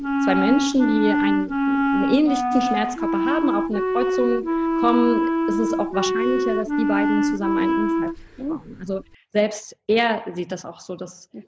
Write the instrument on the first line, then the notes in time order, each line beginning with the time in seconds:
clarinet
0.00 C#4
0.75 D4
1.46 C#4
2.22 B3
2.96 E4
3.69 F#4
4.42 E4
5.90 F#4
6.65 D4
7.39 E4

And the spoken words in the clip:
zwei Menschen, die einen, einen, ähnlichen Schmerzkörper haben, auf eine Kreuzung kommen, ist es auch wahrscheinlicher, dass die beiden zusammen einen Unfall bauen. Also selbst er sieht das auch so, dass, okay.